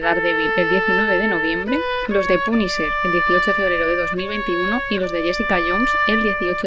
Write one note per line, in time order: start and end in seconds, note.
0.01 1.66 A4
1.66 2.08 B4
2.10 2.51 C#5
2.51 4.17 D5
4.17 5.00 C#5
5.02 6.65 D5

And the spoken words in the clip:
Daredevil el 19 de noviembre, los de Punisher el 18 de febrero de 2021 y los de Jessica Jones el 18